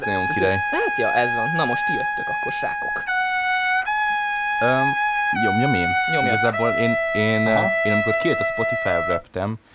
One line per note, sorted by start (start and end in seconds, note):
0.00 3.07 G#5
3.07 3.84 F#5
3.85 5.35 G#5
5.35 6.51 F#5
6.52 9.22 E5